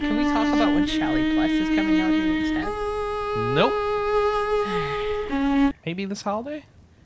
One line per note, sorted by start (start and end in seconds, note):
0.00 0.87 D4
0.87 2.62 D#4
2.62 5.27 G#4
5.29 5.71 C#4